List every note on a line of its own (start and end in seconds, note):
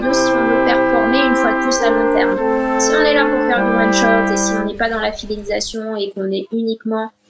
0.00 1.17 C3
0.00 1.79 E4
0.00 2.35 G4
0.00 4.73 C5
1.17 1.76 C4
1.78 2.37 A#3
1.78 2.36 D4
2.36 3.54 A3
2.36 2.95 C4
2.36 3.54 A4
2.95 3.54 D4
3.54 4.72 G3
3.54 4.74 E4
3.54 4.73 G4